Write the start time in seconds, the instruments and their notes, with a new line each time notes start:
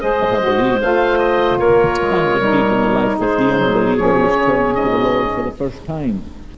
0.00 bassoon G#3, saxophone G#4, clarinet C5, oboe D#5
0.39 saxophone F#4
0.81 bassoon A3, saxophone F4, oboe F5
1.18 oboe D#5
1.58 bassoon A#3, clarinet A#4, oboe C#5
2.00 bassoon G#3
2.39 bassoon G3, saxophone D#4
3.18 bassoon G#3, clarinet G#4, oboe C5
3.58 bassoon F#3
3.96 bassoon F3, saxophone C#4, oboe C#5
4.34 bassoon C#3
4.74 bassoon G#2, oboe D#5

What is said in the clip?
of a believer and indeed in the life of the unbeliever who is turning to the Lord for the first time.